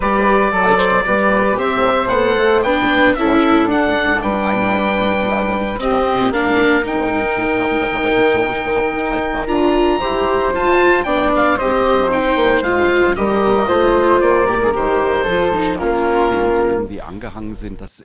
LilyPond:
<<
  \new Staff \with { instrumentName = "oboe" } { \time 4/4 \tempo 4 = 114 d''2. e''4 | fis''4 g''4 e''4 fis''4 | g''2. dis''4 | f''4 g''2.~ |
g''2 ais''2 | a''4 g''8 f''8 dis''4 g''4 | f''4 dis''2 d''4 | c''2 ais'2 | }
  \new Staff \with { instrumentName = "flute" } { \time 4/4 b'4 a'8 c''8 b'4 c''4~ | c''4 b'4 a'2 | b'2. g'4 | ais'1~ |
ais'2. c''4~ | c''4 d''4 c''2~ | c''4 ais'4 c''4. ais'8~ | ais'4 a'4 f'2 | }
  \new Staff \with { instrumentName = "viola" } { \time 4/4 g'4 a'4 g'2 | a'4 d'4 e'4 d'4~ | d'2. c'4 | d'4 dis'2.~ |
dis'2 f'4 g'4 | f'4 d'4 g'4 dis'4 | f'4 g'4 f'4. g'16 gis'16 | g'4 f'8 dis'8 cis'2 | }
  \new Staff \with { instrumentName = "bassoon" } { \time 4/4 g4 fis4 g4 c'4 | b8 a8 b4 cis'4 d'4 | g2. c'4 | ais4 dis'2 dis4~ |
dis4 dis'4 d'4 e'4 | f'4 b4 c'4. ais8 | gis4 g4 a4 ais4 | dis4 f4 ais2 | }
>>